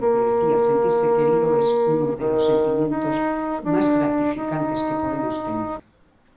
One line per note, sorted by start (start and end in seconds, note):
0.00 2.17 A#3
2.19 2.89 D#3
2.89 3.61 D#4
3.63 4.35 D4
4.35 5.80 D#4